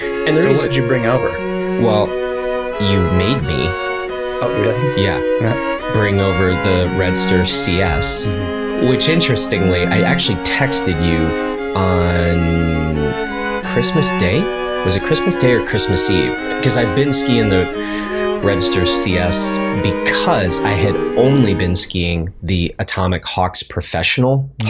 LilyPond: <<
  \new Staff \with { instrumentName = "violin" } { \time 4/4 \tempo 4 = 88 cis''2. dis''4 | e''4 fis''4 dis''4 b'4 | cis''8 dis''8 f''4 fis''4 f''4 | dis''2 f''4 fis''4~ |
fis''4 f''2 fis''4 | a''4 gis''2 fis''4~ | fis''4 f''4 dis''4 cis''4 | dis''8 cis''8 b'4 ais'8 gis'4. | }
  \new Staff \with { instrumentName = "violin" } { \time 4/4 gis'4 ais'2 b'4~ | b'4 cis''4 b'2 | ais'8 b'8 cis''8 b'8 ais'4 gis'4~ | gis'2. ais'4 |
gis'2. a'8 b'8 | cis''4 d''4 cis''8 b'8 ais'4 | gis'2. cis'4 | ais'4. gis'8 g'4 dis'4 | }
  \new Staff \with { instrumentName = "viola" } { \time 4/4 f'2 fis'2 | gis'4 fis'2. | e'8 dis'8 cis'2. | c'2. cis'4 |
dis'4 cis'2. | fis'2 f'4 fis'4 | dis'4 cis'4 dis'8 fis'8 f'4 | dis'2 cis'8 b4. | }
  \new Staff \with { instrumentName = "cello" } { \time 4/4 cis'4 ais4 fis4 b4 | ais8 gis8 ais4 b8 cis'8 dis'4 | cis'8 b8 ais8 gis8 fis4 cis4 | gis2 f4 ais4 |
c'4 cis'2 a8 gis8 | fis4 b4 cis'4 dis'4 | c'4 cis'4 gis4 ais4 | g4 gis4 dis4 gis,4 | }
>>